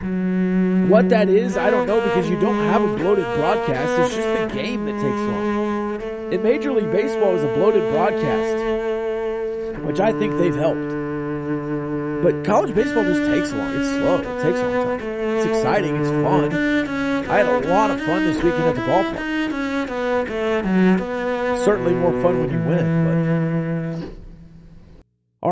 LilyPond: \new Staff \with { instrumentName = "cello" } { \time 4/4 \tempo 4 = 80 fis2 b8 ais8 gis4 | ais4 b8 a8 gis2 | a1~ | a4 d2.~ |
d4 d'4 cis'4 b4 | a4 d4 d'8 cis'8 b8 cis'8 | dis'8 b8 e'8 dis'8 cis'8 b8 a8 fis8 | b4 b,4 e2 | }